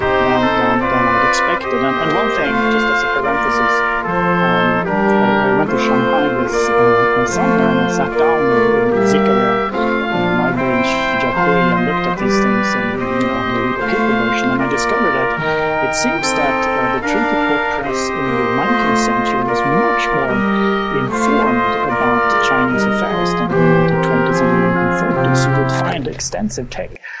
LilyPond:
<<
  \new Staff \with { instrumentName = "oboe" } { \time 4/4 \tempo 4 = 74 c''4 d''4 dis''4 f''4 | d''4 c''4 ais'4 c''4 | d''4 c''4 d''4 e''4 | f''4 g''4 f''8 dis''8 d''4 |
dis''4 f''4 d''4 g''4~ | g''4 f''4 dis''2 | d''4 dis''4 f''8 dis''8 d''4 | dis''4 c''8 ais'8 gis'4 g'4 | }
  \new Staff \with { instrumentName = "trumpet" } { \time 4/4 g'8 a'8 b'4 c''2 | ais'4 a'4 g'4 f'4~ | f'2. g'4 | f'4 c''2 b'4 |
c''2 ais'2 | a'4 ais'4 c''2 | ais'2 c''4 ais'4~ | ais'8 gis'8 g'4. f'4 e'8 | }
  \new Staff \with { instrumentName = "trombone" } { \time 4/4 dis'4 f'4 g'4 f'4~ | f'4. dis'8 d'4 c'4 | ais4 f4 ais2 | c'8 d'8 e'4 f'4 g'4~ |
g'4 f'2 dis'4 | c'4 d'4 g'4 f'4~ | f'4 g'4 f'2 | dis'8 f'8 g'8 c'2~ c'8 | }
  \new Staff \with { instrumentName = "double bass" } { \time 4/4 c'2~ c'8 ais8 a4 | ais4 f4 g4 a4 | ais4 a4 ais8 a8 g4 | a8 f8 c'4 f4 g4 |
c'4 a4 ais4 dis4 | dis'4 d'4 c'8 ais8 a4 | ais4 g4 a4 ais8 gis8 | g8 f8 e4 f4 c4 | }
>>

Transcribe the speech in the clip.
than, than, than I'd expected. And, and one thing, just as a parenthesis, um, I, I, went to Shanghai this uh, summer and I sat down in, in the Zikawei uh, library in Xujiahui and looked at these things in, in, you know the read paper version, and I discovered that it seems that uh, the treaty port press in the 19th century was much more informed about Chinese affairs than in the 1920s and the 1930s. You would find extensive tech